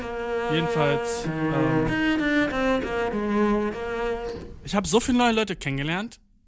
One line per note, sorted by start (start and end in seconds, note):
0.00 1.24 A#3
1.25 1.87 D#3
1.88 2.19 D#4
2.19 2.50 D4
2.51 2.81 C4
2.83 3.11 A#3
3.11 3.72 G#3
3.72 4.34 A#3